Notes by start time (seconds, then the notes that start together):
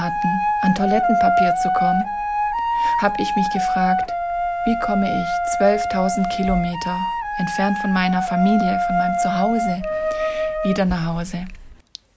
0.00 G#5
0.77 F#5
1.02 F5
1.52 F#5
2.03 G#5
2.52 A#5
3.05 G#5
3.54 F#5
4.07 F5
6.72 A#5
7.21 G#5
8.01 F#5
8.26 F5
9.79 D#5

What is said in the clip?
hatten, an Toilettenpapier zu kommen, habe ich mich gefragt, wie komme ich 12.000 Kilometer entfernt von meiner Familie, von meinem Zuhause, wieder nach Hause.